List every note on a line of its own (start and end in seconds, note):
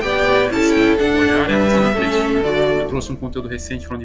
0.00 0.50 B3
0.00 0.50 G4
0.00 0.52 D5
0.00 0.48 G5
0.50 0.98 C#4
0.50 0.98 E4
0.50 1.46 A4
0.50 0.71 A5
0.71 0.95 G5
0.98 1.70 D4
0.98 1.47 D4
0.98 1.47 F#5
1.46 1.93 G3
1.46 1.94 B4
1.46 2.43 E5
1.70 1.80 C#4
1.80 1.92 B3
1.93 2.41 A3
1.93 2.43 C#4
1.93 2.90 A4
2.41 2.89 D3
2.41 2.92 F#4
2.41 2.91 D5